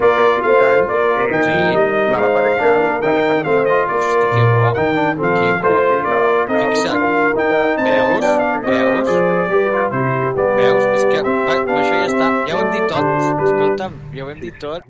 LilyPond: <<
  \new Staff \with { instrumentName = "trumpet" } { \time 4/4 \tempo 4 = 139 d''4 f''4 d''4 g''4 | dis''4 f''2 g''4 | f''8 dis''8 d''2 g''4 | f''4 c''4 d''4 dis''4 |
f''4 g''4 a''4 g''8 f''8 | dis''4 d''2 c''4 | d''2 e''4 f''4 | e''4 d''4 c''4 b'4 | }
  \new Staff \with { instrumentName = "horn" } { \time 4/4 ais'4 c''4 ais'2~ | ais'4 c''4 ais'2 | c''4 ais'2. | a'4 c''4 ais'4 a'4 |
ais'2 c''4 d''4 | c''2 b'4 g'4~ | g'1~ | g'4 a'4 g'8 fis'8 g'4 | }
  \new Staff \with { instrumentName = "trombone" } { \time 4/4 f'2. dis'4~ | dis'2 d'4 dis'4 | c'8 f'2~ f'8 dis'8 d'8 | c'4 f'2 dis'4 |
f'4 dis'2 d'4 | g'4 gis'4 g'8 f'8 e'4 | b2 c'4 d'4 | c'4 a4 d'2 | }
  \new Staff \with { instrumentName = "tuba" } { \time 4/4 ais4 a4 ais4 dis8 f8 | g4 gis4 ais4 dis4 | a4 ais4 ais,4 dis4 | f4 a4 ais4 c'4 |
d'4 dis'4 c'4 b4 | c'4 f4 g4 c4 | g2 c'4 b4 | c'4 fis4 d4 g4 | }
>>